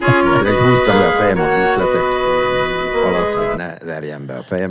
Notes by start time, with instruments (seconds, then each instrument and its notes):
0.00 bassoon C#4, clarinet F4, oboe G#4, flute C#5
0.25 oboe A#4
0.44 bassoon B3, clarinet F#4, oboe B4, flute D#5
0.87 bassoon A#3, clarinet G#4, flute F5
1.13 bassoon G#3
1.34 bassoon A#3, clarinet F#4, oboe C#5, flute F#5
1.78 bassoon B3, oboe B4, flute D#5
2.93 bassoon A#3
3.10 bassoon G#3, clarinet G#4
3.35 flute E5